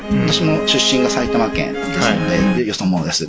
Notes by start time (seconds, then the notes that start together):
0.00 G#3 C4 G#4 D#5
1.73 C#4 F5
2.13 C4 D#4 G#5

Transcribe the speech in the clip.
うん。私も出身が埼玉県ですので、よよそ者です。